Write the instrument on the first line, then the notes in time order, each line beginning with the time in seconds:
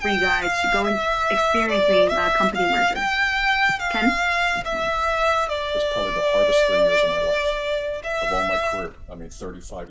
violin
0.00 G5
0.41 F5
0.83 E5
1.69 D5
2.09 E5
2.54 F5
2.95 G5
3.79 F5
4.64 E5
5.49 D5
8.03 E5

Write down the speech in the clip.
for you guys to go experiencing a company merger? Ken? It's probably the hardest three years of my life, of all my career. I mean, 35